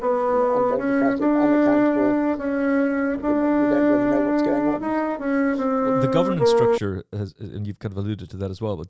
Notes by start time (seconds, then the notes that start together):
0.00 B3
0.77 C#4
1.20 D4
2.37 C#4
3.21 D4
4.80 D#4
5.19 C#4
5.56 C4
6.38 A#3